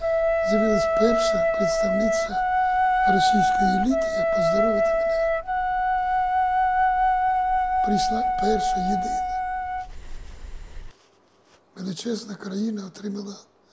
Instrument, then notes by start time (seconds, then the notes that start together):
flute
0.00 E5
2.29 F#5
3.89 E5
5.41 F#5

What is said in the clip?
З'явилась перша представниця російської еліти, як поздоровити мене. Прийшла перша єдина. Величезна країна отримала